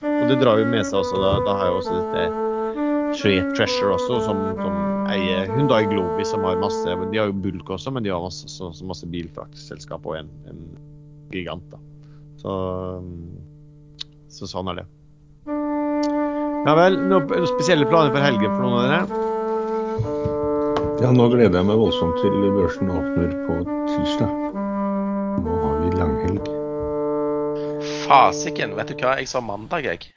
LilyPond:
\new Staff \with { instrumentName = "bassoon" } { \time 4/4 \tempo 4 = 66 d'8 cis'8 b4 a4 d'8 cis'8 | b8 a8 g4 a2 | d1~ | d1~ |
d4 d'4. cis'8 b8 a8 | g4 a4 d2 | b4 cis'4 d'4 g4 | a4 d2. | }